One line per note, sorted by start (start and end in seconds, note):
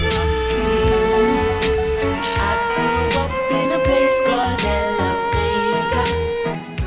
0.01 2.16 A4
2.16 3.25 A#4
3.29 4.36 C5
4.36 6.54 A#4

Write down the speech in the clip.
rock. I grew up in a place called De Vega.